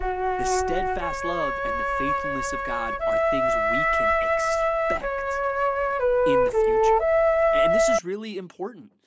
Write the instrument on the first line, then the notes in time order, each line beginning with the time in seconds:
flute
0.00 F#4
1.00 C#5
3.00 E5
5.01 C#5
6.00 B4
6.52 A4
7.00 E5